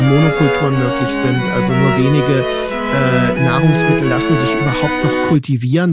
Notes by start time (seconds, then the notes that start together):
0.00 C#4 G#4 D5 F5
0.33 B3 C#5
0.70 A#3 C#4 F#5
1.05 G#3
1.35 F#3 F#4 B4
1.68 A#4 E5
2.01 B3 B4 D#5
2.38 A3
2.68 G#3 B3 E5
3.02 F#3
3.35 E3 E4 G#5
3.72 G#4
4.01 A3 C#5 F#5
4.67 B3 D#4 B4
5.00 F#4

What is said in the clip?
Monokulturen möglich sind, also nur wenige äh, Nahrungsmittel lassen sich überhaupt noch kultivieren.